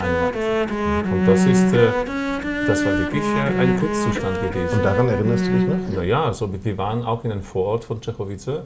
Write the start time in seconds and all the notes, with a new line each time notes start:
0.00 B3
0.33 A3
0.69 G#3
1.04 F#3
1.75 B3
2.06 C#4
2.43 D4
3.11 G#3
3.47 F#3
3.80 G#3
4.18 A#3
4.53 B3
5.22 F#3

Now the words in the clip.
81. Mhm. Und das ist, äh, das war wirklich äh, ein Kriegszustand gewesen. Und daran erinnerst du dich noch? Naja, also wir waren auch in einem Vorort von Tschechowice